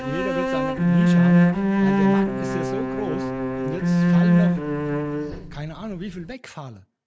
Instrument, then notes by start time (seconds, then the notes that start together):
cello
0.00 C4
0.77 F3
1.53 G3
2.26 C3
3.80 F3
4.55 D3